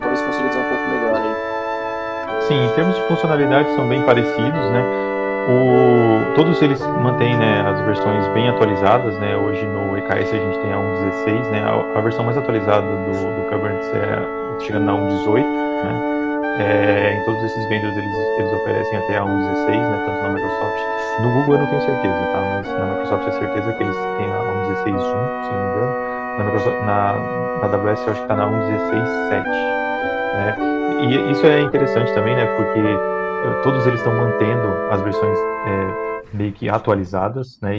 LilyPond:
<<
  \new Staff \with { instrumentName = "trumpet" } { \time 4/4 \tempo 4 = 53 d''4 a''4 g''4 fis''4 | e''2 d''4 e''4~ | e''1~ | e''4 fis''4. g''8 a''4~ |
a''4 fis''4 a''4 g''4 | fis''2 dis''2~ | dis''4 e''8 fis''8 g''4 fis''4 | e''4 d''2 c''4 | }
  \new Staff \with { instrumentName = "horn" } { \time 4/4 a'2 cis''4 a'4 | b'4 a'8 g'8 fis'4 b'4 | a'1~ | a'1 |
cis''4 a'2 b'4 | cis''4 ais'4 b'2~ | b'4 a'4 b'4 a'8 b'8 | cis''4 d''8 c''8 b'4 a'4 | }
  \new Staff \with { instrumentName = "trombone" } { \time 4/4 fis'4 e'2 d'4~ | d'4 cis'4 d'2 | cis'1~ | cis'4 d'2 e'4~ |
e'4 d'4 e'4 d'4 | cis'4 fis'2.~ | fis'4 e'4 d'8 e'8 fis'8 g'8 | a'2 e'2 | }
  \new Staff \with { instrumentName = "tuba" } { \time 4/4 d'4 cis'4 a4 d'4 | g4 a4 d4 g4 | a1~ | a4 d'2 cis'4 |
a4 d'4 cis'4 b4 | ais4 fis4 b2~ | b4 c'4 b8 cis'8 d'4 | g4 fis4 gis4 a4 | }
>>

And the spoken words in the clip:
Talvez consiga dizer um pouco melhor aí. Sim, em termos de funcionalidade são bem parecidos, né? O, todos eles mantêm né, as versões bem atualizadas, né? Hoje no EKS a gente tem a 1.16, né? A, a, versão mais atualizada do, do Kubernetes é chegando na 1.18, né? É, em todos esses vendors eles, eles oferecem até a 1.16, né? Tanto na Microsoft. No Google eu não tenho certeza, tá? Mas na Microsoft é certeza que eles têm a 1.16.1, se não me engano. Na, na, na AWS eu acho que está na 1.16.7, né? E isso é interessante também, né? Porque eu, todos eles estão mantendo as versões é, meio que atualizadas, né?